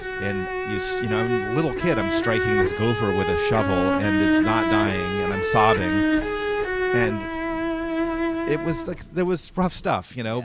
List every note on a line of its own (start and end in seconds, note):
0.00 1.76 F#4
1.79 2.21 E4
2.21 2.65 F#4
2.66 3.55 G#4
3.58 4.02 C#4
4.02 4.43 D#4
4.43 4.87 E4
4.89 5.32 G#4
5.32 5.76 A4
5.77 6.21 D#4
6.21 6.64 G#4
6.64 7.08 F#4
7.08 8.84 E4